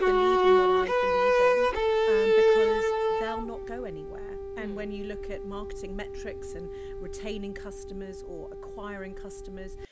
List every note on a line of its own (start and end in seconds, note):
0.00 0.86 F#4
0.87 1.73 B4
1.75 3.43 A4
3.43 9.85 G4